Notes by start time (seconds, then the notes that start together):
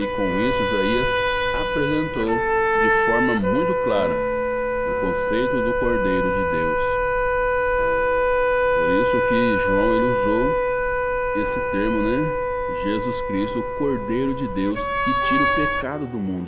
0.00 B4
2.26 A4
3.42 B4
14.74 C#5